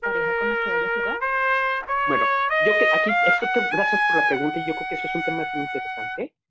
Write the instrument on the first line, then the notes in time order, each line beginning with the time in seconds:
trumpet
0.02 A#4
1.20 C5
1.87 C#5
2.49 D#5
3.08 F5
3.41 F#5
3.71 G#5
4.33 F#5